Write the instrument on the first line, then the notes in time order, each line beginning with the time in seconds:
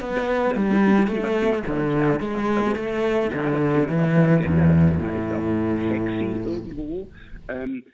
cello
0.00 B3
0.54 G3
1.07 A3
1.66 D3
2.19 G#3
2.75 A3
3.33 D3
3.88 E3
4.45 E2
4.98 A2